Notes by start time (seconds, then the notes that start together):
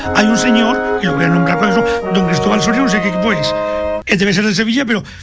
0.00 C4 D#4 G#4 F#5
1.01 C#4 F5
1.51 A#3 A#4
2.00 F#3 F#4 D#5
3.00 G#3 D#4 C5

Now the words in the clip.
Hay un señor, y lo voy a nombrar con eso, don Cristóbal Soria, no sé qué equipo es. Eh, Debe ser de Sevilla, pero